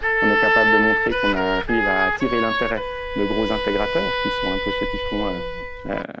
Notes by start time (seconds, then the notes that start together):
0.02 A4
1.11 B4
1.35 A#4
1.67 G#4
2.19 C#5
2.75 B4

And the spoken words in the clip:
On est capable de montrer qu'on arrive à attirer l'intérêt de gros intégrateurs, qui sont un peu ceux qui font euh, mhm. euh,